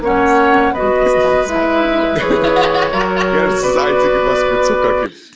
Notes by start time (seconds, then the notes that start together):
0.00 A#3 C#4 C#5 F#5
0.72 B3 F#4 B4 D#5
1.45 G#3 E4 E5
2.19 E3 G#4 C#5
2.91 F#3 F#4 A#4
3.61 B3 B4 D5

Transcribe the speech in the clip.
auch ganz geil. Und isst beim zweiten Bier. Ja, das ist das Einzige, was mir Zucker gibt.